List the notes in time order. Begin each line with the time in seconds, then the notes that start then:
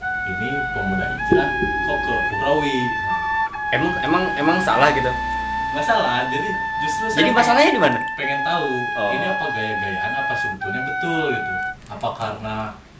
0.00 F#5
1.18 G#5
2.31 A5
3.51 G#5
4.71 A5
8.21 G#5
10.59 F#5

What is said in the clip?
ini pemuda hijrah kok ke ukhrawi. Nah, emang emang emang salah gitu nggak salah, jadi justru saya jadi masalahnya di mana pengen tahu Oh. ini apa gaya-gayaan apa sebetulnya betul gitu apa karena